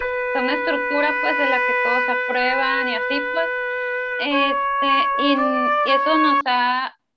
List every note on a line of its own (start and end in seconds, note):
0.00 4.29 B4
4.31 5.37 C#5
5.37 5.88 D5
5.88 6.41 C#5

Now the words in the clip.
sea, una estructura pues de la que todos aprueban y así pues, este, y, y eso nos ha